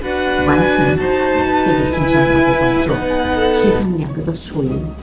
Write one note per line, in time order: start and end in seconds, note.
0.00 0.98 D4
0.00 1.90 F#4
0.00 0.95 B4
0.00 0.48 F#5
0.48 0.96 G#5
0.96 1.92 D#4
0.96 1.46 C5
0.96 1.92 A5
1.46 3.34 B4
1.90 2.86 E4
1.90 2.88 E4
1.90 2.87 G#5
2.88 3.83 B3
2.88 3.83 D#4
2.88 3.83 F#5
3.34 3.82 A4